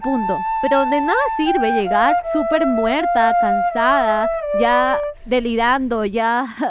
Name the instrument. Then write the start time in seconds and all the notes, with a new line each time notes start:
flute
0.00 A5
1.44 G5
1.84 F5
2.22 E5
2.96 F5
3.70 E5
4.40 D5